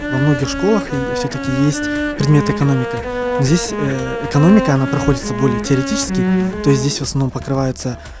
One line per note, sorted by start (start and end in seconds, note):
0.00 0.42 D4
0.42 0.86 C#4
0.88 1.31 B3
1.32 1.72 C#4
1.72 2.16 D4
2.18 2.61 G#3
2.62 3.03 A#3
3.03 3.46 B3
3.47 3.68 A#3
3.68 3.89 G#3
3.92 4.33 A#3
4.33 4.76 C4
4.76 5.19 C#4
5.22 5.64 G#3
5.64 6.08 C#4
6.08 6.50 F#3
6.50 6.93 G#3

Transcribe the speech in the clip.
Во многих школах все-таки есть предмет экономика, но здесь э, экономика она проходится более теоретически, то есть здесь в основном покрываются